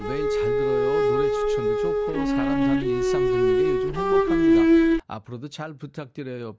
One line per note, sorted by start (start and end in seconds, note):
0.00 2.14 G#4
2.14 2.82 C#4
2.82 3.89 F#4
3.95 4.27 G4
4.27 4.98 E4